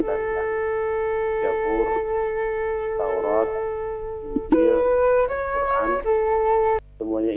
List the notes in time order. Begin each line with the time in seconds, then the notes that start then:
0.00 A4
4.52 B4
5.27 C#5
6.04 A4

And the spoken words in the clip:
dari langit. Jabur, Taurat, Injil, dan Quran. Semuanya